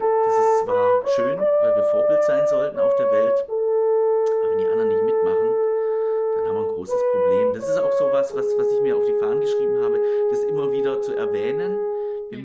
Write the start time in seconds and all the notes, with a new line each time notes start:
0.00 A4
0.67 B4
1.03 C#5
1.38 D5
2.74 C#5
3.48 A4
6.87 B4
7.59 C#5
8.30 G#4